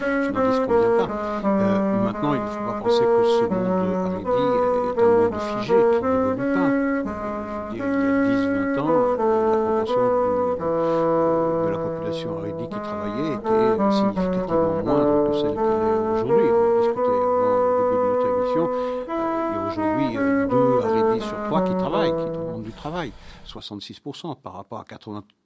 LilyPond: \new Staff \with { instrumentName = "bassoon" } { \time 4/4 \tempo 4 = 85 cis'8 c'8 ais8 gis8 g4 gis4 | ais4 fis4 b4 ais8 gis8 | ais8 c'8 cis'4 gis4 cis'4~ | cis'8 b8 a4 b4 e4~ |
e2 gis4 a8 g8 | fis8 e8 d4 a4 ais4 | b2. e'4 | dis'8 cis'8 b8 a8 gis8 fis8 e4 | }